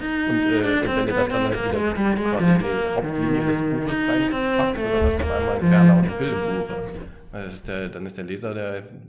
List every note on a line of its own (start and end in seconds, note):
0.00 0.63 D#4
0.63 0.85 D4
0.86 1.07 C4
1.10 1.30 B3
1.30 1.52 C4
1.54 1.74 A#3
1.74 1.95 G#3
1.96 2.17 G3
2.17 2.38 G#3
2.39 2.60 F3
2.60 3.02 A#3
3.02 3.88 D#3
3.88 4.31 D#4
4.31 4.74 C4
4.76 5.19 A3
5.22 5.61 A#3
5.61 6.04 F3
6.08 6.94 A#3